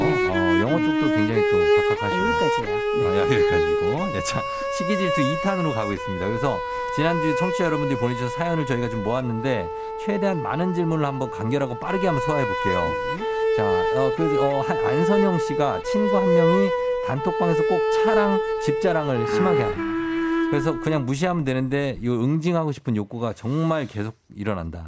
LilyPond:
\new Staff \with { instrumentName = "violin" } { \time 4/4 \tempo 4 = 91 fis'8 e'8 dis'4 gis'4 ais'4 | gis'2 cis''2~ | cis''4 b'2.~ | b'2 a'2~ |
a'2 b'2 | a'4. gis'8 a'2 | b'2 a'2~ | a'4 gis'4 e'2 | }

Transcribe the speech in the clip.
네네. 어, 영어 쪽도 굉장히 또 박학하시고. 아, 여기까지예요. 네. 아, 여기까지고. 예, 자, 시기 질투 2탄으로 가고 있습니다. 그래서 지난주 청취자 여러분들이 보내 주셔서 사연을 저희가 좀 모았는데 최대한 많은 질문을 한번 간결하고 빠르게 한번 소화해 볼게요. 네. 자, 어, 그, 어, 안선영 씨가 친구 한 명이 단톡방에서 꼭 차랑 집 자랑을 심하게 아. 그래서 그냥 무시하면 되는데 이 응징하고 싶은 욕구가 정말 계속 일어난다.